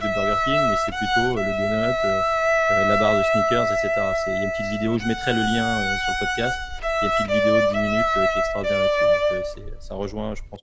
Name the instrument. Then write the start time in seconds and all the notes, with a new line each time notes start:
violin
0.00 E5
0.91 F#5
1.36 E5
4.99 F#5
6.82 E5
7.28 D5
7.73 E5
8.63 D5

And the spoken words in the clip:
de Burger King, mais c'est plutôt euh, le donut, la barre de sneakers, etc. Il y a une petite vidéo, je mettrai le lien sur le podcast. Il y a une petite vidéo de 10 minutes qui est extraordinaire là-dessus. Donc, ça rejoint, je pense,